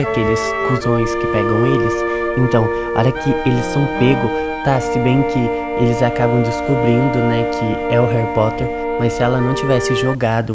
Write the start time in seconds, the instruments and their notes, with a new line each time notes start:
0.00 bassoon A3, viola A4, saxophone C#5, trumpet E5
0.41 viola G4
0.80 bassoon A#3, viola F4, trumpet D5, saxophone D5
2.37 saxophone A#4
3.14 bassoon D#3, viola D#4, trumpet G5
3.52 bassoon F3
3.93 bassoon G3
4.28 bassoon D#3
4.68 bassoon A#3, viola D4, trumpet F5
9.37 viola G4, trumpet D5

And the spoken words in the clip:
aqueles cuzões que pegam eles. Então, a hora que eles são pegos, tá, se bem que eles acabam descobrindo, né, que é o Harry Potter, mas se ela não tivesse jogado